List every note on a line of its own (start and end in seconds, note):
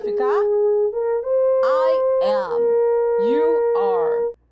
0.00 0.92 G#4
0.92 1.23 A#4
1.23 2.47 C5
2.47 4.34 A#4